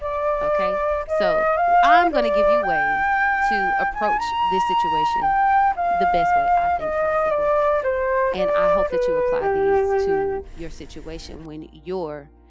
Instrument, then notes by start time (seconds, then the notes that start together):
flute
0.00 D5
1.07 D#5
1.57 F5
2.12 D5
2.62 G5
3.93 G#5
4.19 A#5
5.21 G5
5.76 F5
6.79 D#5
7.30 D5
7.83 C5
8.37 D5
8.90 B4
9.40 G4